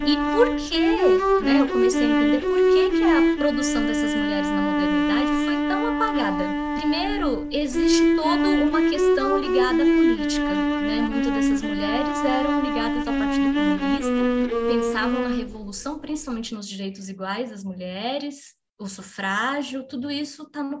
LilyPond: \new Staff \with { instrumentName = "viola" } { \time 4/4 \tempo 4 = 124 d'4. e'8 fis'8 g'8 cis'8 fis'8 | d'4 fis'4 e'4 d'4~ | d'1~ | d'1 |
e'4 d'4 e'8 fis'8 g'8 fis'8 | e'4 d'2 cis'4 | d'2. cis'4 | d'8 cis'8 b4 ais4 b4 | }